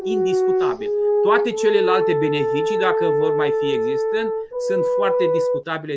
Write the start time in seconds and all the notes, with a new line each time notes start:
0.00 F#4
0.78 G#4
1.49 A4
4.51 B4